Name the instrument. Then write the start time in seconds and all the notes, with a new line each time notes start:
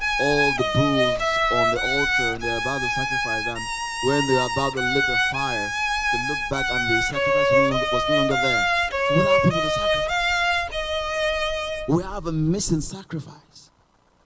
violin
0.00 G#5
0.58 D#5
1.19 E5
1.75 F#5
2.41 G#5
3.55 A#5
4.76 F#5
5.33 G#5
6.52 F#5
7.14 C#5
7.71 D#5
8.31 F5
8.91 C#5
9.50 D#5
10.08 F5
10.71 D#5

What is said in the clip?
all the bulls on the altar and they're about to sacrifice, and when they're about to lit the fire, they look back and the sacrifice was no longer, was no longer there. So what happened to the sacrifice? We have a missing sacrifice.